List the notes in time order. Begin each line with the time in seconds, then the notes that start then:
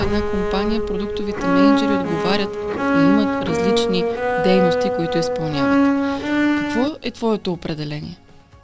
0.00 G#3
1.39 C#4
2.04 G#3
2.76 C#4
3.47 A#3
4.15 B3
5.52 C#4
6.21 D4